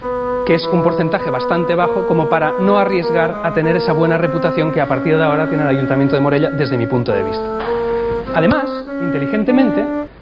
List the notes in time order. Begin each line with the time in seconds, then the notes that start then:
0.01 B3
0.60 E3
1.16 B3
1.80 A#3
2.39 B3
3.01 A#3
3.30 G#3
3.61 A#3
4.19 C4
4.80 C#4
7.07 A3
7.64 A#3
8.24 C4
8.84 C#4
9.46 D4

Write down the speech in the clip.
que es un porcentaje bastante bajo como para no arriesgar a tener esa buena reputación que a partir de ahora tiene el Ayuntamiento de Morella desde mi punto de vista. Además, inteligentemente,